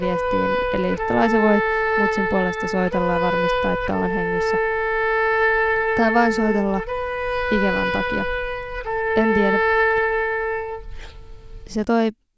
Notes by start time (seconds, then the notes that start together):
0.00 B4
0.97 A4
2.91 B4
3.92 A4
6.87 B4
8.84 A4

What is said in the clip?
viestiin, eli yhtäläisen voi Mutsin puolesta soitella ja varmistaa, että ollaan hengissä. Tai vain soitella ikävän takia. En tiedä. Se toi